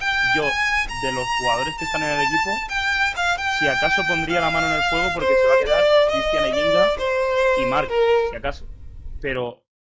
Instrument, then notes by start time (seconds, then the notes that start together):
violin
0.00 G5
0.42 G#5
0.89 A#5
1.78 A5
2.68 G5
3.16 F5
3.37 G5
4.29 F5
5.19 C5
5.66 D5
6.08 D#5
6.52 D5
6.98 C5
7.88 A#4